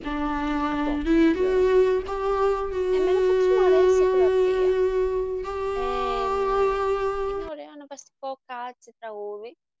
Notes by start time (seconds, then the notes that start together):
0.04 D4
1.05 E4
1.35 F#4
2.06 G4
2.71 F#4
5.44 G4